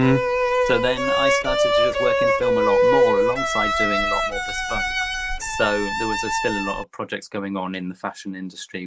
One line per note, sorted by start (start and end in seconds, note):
0.01 0.96 B4
0.96 1.44 C#5
1.44 1.92 D5
1.94 2.40 C#5
2.40 3.35 B4
3.35 4.31 E5
4.31 5.39 F#5
5.40 6.84 A5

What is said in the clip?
Mm. So then I started to just work in film a lot more alongside doing a lot more bespoke. So there was a, still a lot of projects going on in the fashion industry